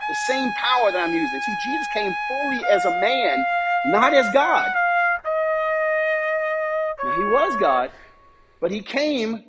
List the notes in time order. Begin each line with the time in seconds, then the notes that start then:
0.00 G#5
2.62 F5
4.38 F#5
4.75 F5
5.24 D#5
6.97 C#5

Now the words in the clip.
the same power that I'm using. See, Jesus came fully as a man, not as God. Now, he was God, but he came